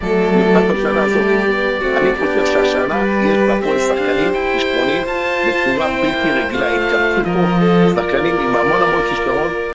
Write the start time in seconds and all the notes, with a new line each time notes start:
0.00 F#3 A3 A4 D5
0.72 G3 B3 G4
1.11 A3
1.47 B3
1.80 A3 C4 F#4
2.15 B3 D4 G4
2.89 G3 G4 B4
3.61 C4 C5 E5
3.95 D4 F5
4.33 E4 G5
5.06 F4 A5
5.77 C4 E4 G5
6.14 A#3
6.51 A3 F4 F5
7.24 F3 A#4 D#5
7.60 A4
7.94 A#3 A#4 D5